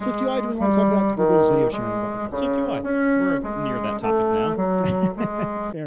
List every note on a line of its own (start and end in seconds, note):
0.00 0.53 G#3
0.60 1.16 G3
1.16 1.71 D#3
1.71 2.28 G#3
2.31 2.83 C#3
2.83 3.40 C#4
3.43 4.00 G#3
4.01 4.56 A3
4.56 5.13 F#3
5.17 5.73 G#3